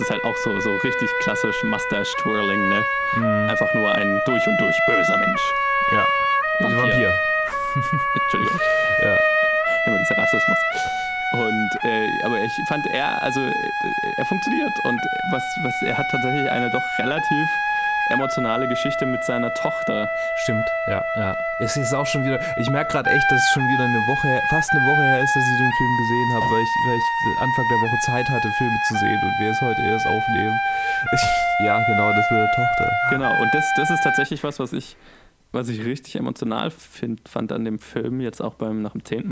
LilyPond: \new Staff \with { instrumentName = "trumpet" } { \time 4/4 \tempo 4 = 56 b'2 cis''4 dis''4 | e''4 cis''4 dis''4 cis''4 | dis''4 e''4 fis''4 gis''4~ | gis''2 fis''2 |
gis''4 e''2.~ | e''4. g''8 gis''4 g''8 gis''8 | ais''2 gis''4 g''4~ | g''4 f''2 g''4 | }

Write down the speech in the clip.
ist halt auch so, so richtig klassisch Mustache-Twirling, ne? Mhm. Einfach nur ein durch und durch böser Mensch. Ja. Vampir. Vampir. Entschuldigung, Ja. immer dieser Rassismus. Und äh, aber ich fand er, also äh, er funktioniert und was, was er hat tatsächlich eine doch relativ emotionale Geschichte mit seiner Tochter. Stimmt, ja, ja. Es ist auch schon wieder, ich merke gerade echt, dass es schon wieder eine Woche, her- fast eine Woche her ist, dass ich den Film gesehen habe, weil ich, weil ich Anfang der Woche Zeit hatte, Filme zu sehen und wir es heute erst aufnehmen. Ich, ja, genau, das mit der Tochter. Genau, und das, das ist tatsächlich was, was ich, was ich richtig emotional find, fand an dem Film, jetzt auch beim nach dem zehnten